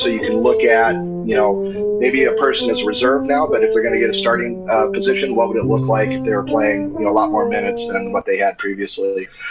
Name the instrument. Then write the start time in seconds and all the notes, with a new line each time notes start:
tuba
0.00 C4
0.22 B3
0.43 A3
0.85 F3
1.31 G3
1.73 G#3
2.15 A3
2.58 B3
3.01 C4
3.46 A3
3.87 G3
4.31 F#3
4.74 G3
5.61 C3
6.03 C4
6.47 D4
6.94 D#4
7.34 A#3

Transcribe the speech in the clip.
So you can look at, you know, maybe a person is reserved now, but if they're going to get a starting uh, position, what would it look like if they were playing you know a lot more minutes than what they had previously?